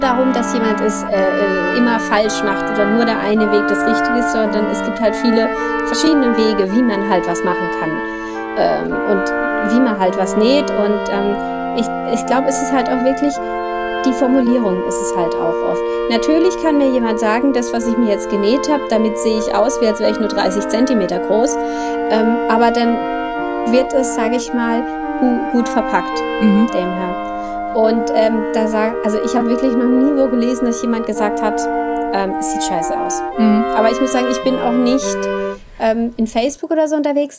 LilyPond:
<<
  \new Staff \with { instrumentName = "flute" } { \time 4/4 \tempo 4 = 54 a'4 d''4 e''4 f''4 | e''4 d''4 cis''2 | d''4 e''4 f''2~ | f''4 d''2. |
c''4 d''4 dis''4 f''4~ | f''2 g''2 | f''4. dis''2~ dis''8 | f''4 g''4 f''8 dis''8 d''4 | }
  \new Staff \with { instrumentName = "oboe" } { \time 4/4 e'4 a'4 g'4 f'4 | ais'8 a'4 g'8 a'4. g'8 | f'4 ais'2 a'4 | c''4 ais'2. |
c''4. ais'4 a'8 ais'4~ | ais'2. c''4~ | c''4 ais'2.~ | ais'2 c''4. b'8 | }
  \new Staff \with { instrumentName = "clarinet" } { \time 4/4 cis'4 d'4 cis'4 d'4~ | d'8 cis'8 d'4 e'2 | d'4 g'4 c'2 | f'1~ |
f'2 dis'4 d'4~ | d'8 dis'8 f'8 d'8 dis'2~ | dis'4 d'4 g'2 | d'4 dis'8 f'8 g'4 gis'8 g'8 | }
  \new Staff \with { instrumentName = "bassoon" } { \time 4/4 g4 fis4 e4 d4 | g8 a8 ais4 a2 | ais8 a8 g4 f2 | a4 ais2. |
a4 ais4 c'4 ais4~ | ais8 c'8 d'8 ais8 dis'8 d'8 c'8 ais8 | gis4 ais4 dis2 | ais4 dis'4 c'4 f8 g8 | }
>>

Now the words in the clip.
darum, dass jemand es äh, äh, immer falsch macht oder nur der eine Weg das Richtige ist, sondern es gibt halt viele verschiedene Wege, wie man halt was machen kann ähm, und wie man halt was näht. Und ähm, ich, ich glaube, es ist halt auch wirklich die Formulierung ist es halt auch oft. Natürlich kann mir jemand sagen, das, was ich mir jetzt genäht habe, damit sehe ich aus, wie als wäre ich nur 30 Zentimeter groß. Ähm, aber dann wird es, sage ich mal, gut, gut verpackt, mhm. dem her. Und ähm, da sag, also ich habe wirklich noch nie wo gelesen, dass jemand gesagt hat, ähm, es sieht scheiße aus. Mhm. Aber ich muss sagen, ich bin auch nicht ähm, in Facebook oder so unterwegs.